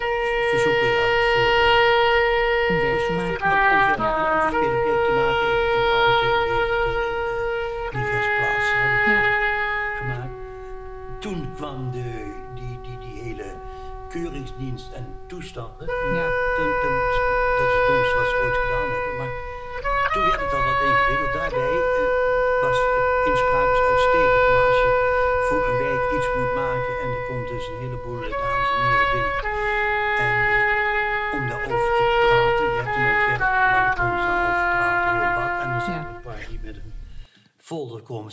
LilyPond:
\new Staff \with { instrumentName = "oboe" } { \time 4/4 \tempo 4 = 53 ais'2. g'8 dis'8 | ais'2. gis'4~ | gis'4 fis'2.~ | fis'2 b'2~ |
b'4. cis''16 dis''16 cis''4 b'4~ | b'1~ | b'4 cis''4 gis'2 | ais'4 gis'8 fis'8 f'2 | }